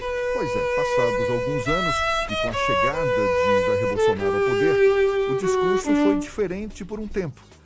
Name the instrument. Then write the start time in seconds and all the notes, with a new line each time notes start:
violin
0.00 B4
1.65 E5
2.29 D#5
2.53 C#5
2.93 B4
3.95 A4
4.19 G4
5.42 F#4
5.84 D4